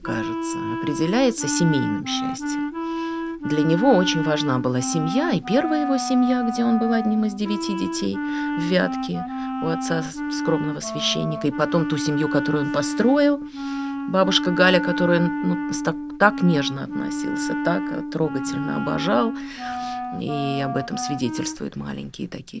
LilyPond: \new Staff \with { instrumentName = "clarinet" } { \time 4/4 \tempo 4 = 89 e'2 d'4 c'8 d'8 | e'4 d'2 c'4 | b2. e'4 | d'4 c'8 b16 c'4~ c'16 d'4 |
a4 d'2. | cis'4 d'2. | cis'4 d'2 cis'4~ | cis'4 b4 ais4 b8 dis'8 | }